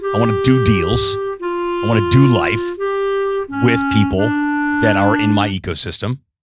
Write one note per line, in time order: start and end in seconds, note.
0.00 1.38 G4
1.39 2.77 F4
2.77 3.46 G4
3.47 4.15 C#4
4.15 5.53 D4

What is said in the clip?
I want to do deals. I want to do life with people that are in my ecosystem